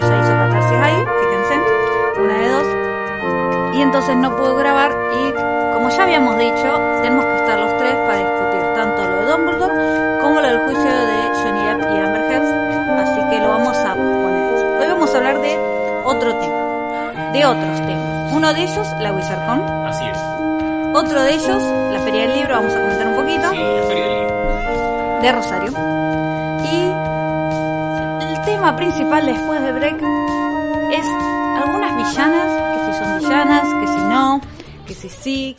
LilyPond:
<<
  \new Staff \with { instrumentName = "trumpet" } { \time 4/4 \tempo 4 = 56 ais'8 c''8 d''4 dis''2 | d''4 f''2.~ | f''4 g''4 gis''4 g''4~ | g''2 f''2 |
g''1 | gis''4 g''4 f''2 | g''1 | ais''4. gis''8 g''4 f''4 | }
  \new Staff \with { instrumentName = "horn" } { \time 4/4 f'4 ais'2 a'4 | ais'1~ | ais'1 | d''4 g'4 c''4 ais'4~ |
ais'1 | c''4 g'4 c''4 ais'4~ | ais'1~ | ais'1 | }
  \new Staff \with { instrumentName = "trombone" } { \time 4/4 d'8 dis'8 f'4 g'4 c'8 f'8~ | f'4 d'2.~ | d'4 dis'4 f'4 dis'4 | d'4 dis'2 d'4 |
dis'1~ | dis'2. d'4 | dis'1 | f'8 dis'8 f'4 dis'4 f'4 | }
  \new Staff \with { instrumentName = "tuba" } { \time 4/4 ais,4 ais8 a8 g4 f4 | ais1~ | ais4 dis'4 d'4 dis'8 d'8 | c'8 b8 c'8 ais8 gis4 ais4 |
dis2. dis'4 | c'4 ais4 gis4 ais4 | dis2. dis'4 | d'2 dis'4 d'4 | }
>>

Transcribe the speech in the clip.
ya hizo catarsis ahí, fíjense, una de dos. Y entonces no puedo grabar y como ya habíamos dicho, tenemos que estar los tres para discutir tanto lo de Dumbledore como lo del juicio de Johnny Depp y Amber Heard, así que lo vamos a posponer. Hoy vamos a hablar de otro tema, de otros temas. Uno de ellos, la WizardCon, Así es. otro de ellos, la Feria del Libro, vamos a comentar un poquito, Sí, la feria del libro. de Rosario. Y el tema principal después de Break es algunas villanas, que si son villanas, que si no, que si sí,